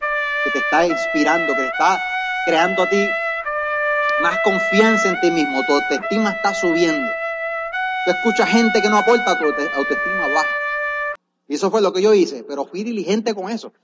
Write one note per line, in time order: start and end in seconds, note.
0.01 0.86 D5
0.88 1.73 E5
1.73 2.57 F#5
2.57 3.43 E5
3.44 4.30 D5
4.30 5.14 E5
5.14 5.99 F#5
6.02 7.72 E5
7.72 9.42 F#5
9.42 11.14 D5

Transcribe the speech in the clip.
que te está inspirando, que te está creando a ti más confianza en ti mismo, tu autoestima está subiendo. Tú escuchas gente que no aporta, tu autoestima baja. Y eso fue lo que yo hice, pero fui diligente con eso.